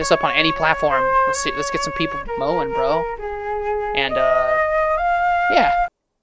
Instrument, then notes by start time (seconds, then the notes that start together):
flute
0.00 C#5
0.90 C5
1.33 C#5
2.27 A#4
3.18 G#4
4.08 D#5
4.97 F5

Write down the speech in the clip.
us up on any platform. Let's see. Let's get some people mowing, bro. And uh, yeah.